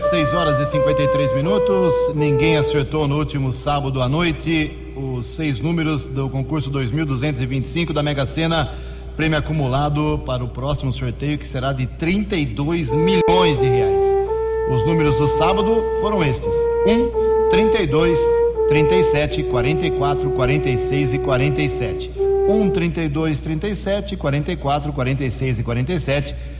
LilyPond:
\new Staff \with { instrumentName = "horn" } { \time 4/4 \tempo 4 = 84 d''4 c''4 b'4 a'4 | g'1~ | g'1~ | g'1~ |
g'2 a'4 g'4 | a'2. ais'4 | a'4 ais'4 a'4 fis'4~ | fis'2. g'4 | }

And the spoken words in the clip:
6 horas e 53 minutos. Ninguém acertou no último sábado à noite os seis números do concurso 2225 da Mega Sena. Prêmio acumulado para o próximo sorteio, que será de 32 milhões de reais. Os números do sábado foram estes: 1, 32, 37, 44, 46 e 47. 1, 32, 37, 44, 46 e 47.